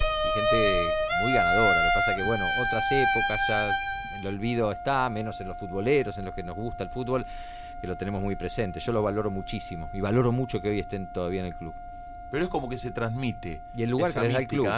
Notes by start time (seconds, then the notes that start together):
0.00 D#5
1.09 F5
2.17 G5
4.34 F5